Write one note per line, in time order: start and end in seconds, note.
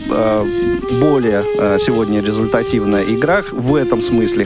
0.00 0.41 D#4
0.41 0.81 F4
0.81 1.21 G4
1.21 1.99 G#4
1.99 3.62 G4
3.67 4.45 F4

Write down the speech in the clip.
э, более э, сегодня результативная игра, в этом смысле